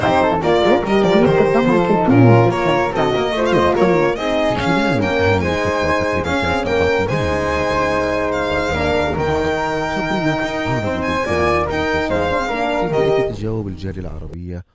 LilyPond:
<<
  \new Staff \with { instrumentName = "violin" } { \time 4/4 \tempo 4 = 144 c''4 d''4 dis''8 d''8 c''4~ | c''4 ais'4 cis''4 dis''4~ | dis''16 f''16 dis''8 cis''4 dis''4 f''4 | g''4 gis''2 f''4 |
g''4 gis''2. | f''2 g''2~ | g''2~ g''8 gis''4. | g''4 f''2 dis''4 | }
  \new Staff \with { instrumentName = "flute" } { \time 4/4 g'8 a'8 ais'2. | a'4 f'4 ais'4 a'8 ais'8 | c''4 ais'4 gis'2 | ais'4 c''2 gis'4 |
ais'4 c''2.~ | c''4 ais'2.~ | ais'2 c''4 d''4 | ais'4 c''4 ais'2 | }
  \new Staff \with { instrumentName = "horn" } { \time 4/4 dis'4 f'4 g'2 | f'8 dis'8 cis'4 f'4 fis'4 | f'2 dis'4 cis'4~ | cis'4 dis'2 cis'4~ |
cis'4 dis'2.~ | dis'4 d'4 dis'2~ | dis'2. f'4 | dis'4. d'16 c'16 d'4 g'4 | }
  \new Staff \with { instrumentName = "double bass" } { \time 4/4 c'4 ais8 gis8 g8 f8 dis4 | f4 ais,4 ais4 c'8 ais8 | a4 ais4 c'4 cis'4 | ais4 gis2 cis'8 c'8 |
ais4 gis2.~ | gis4 ais4 dis2~ | dis4 dis'4 c'4 ais4 | dis'4 gis4 ais4 dis4 | }
>>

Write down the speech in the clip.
Artisanal Goods وهي بتتضمن 30 different brands كثير رائع. ضمنها. في خلال هاي الفترة تقريبا كانت أربعة أيام لهذا البازار أو المعرض. خبرنا عن ردود الفعل عن المنتجات كيف لقيتي تجاوب الجالية العربية